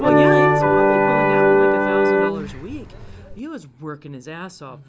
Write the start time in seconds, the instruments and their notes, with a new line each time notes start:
0.00 tuba D3, trombone D4, horn F#4, trumpet D5
0.60 tuba G3, horn G4, trumpet B4